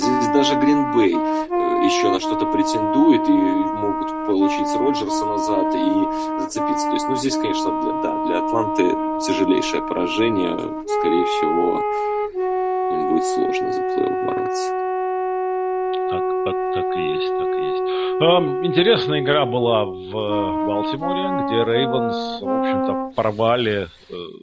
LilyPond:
\new Staff \with { instrumentName = "saxophone" } { \time 4/4 \tempo 4 = 83 d'4. dis'8 f'4 dis'4~ | dis'2 d'4 dis'4~ | dis'4 d'4 dis'2~ | dis'2. gis'4~ |
gis'4 fis'2.~ | fis'1~ | fis'1 | dis'4 cis'4 ais4 c'4 | }